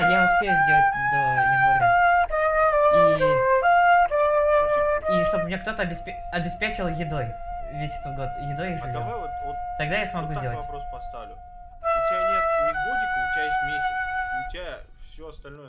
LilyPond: \new Staff \with { instrumentName = "flute" } { \time 4/4 \tempo 4 = 132 f''4 g''4 gis''4 g''4 | f''4 dis''4 d''4 c''4 | f''4 d''2 dis''4 | f''1~ |
f''1~ | f''1~ | f''2 e''2 | fis''1 | }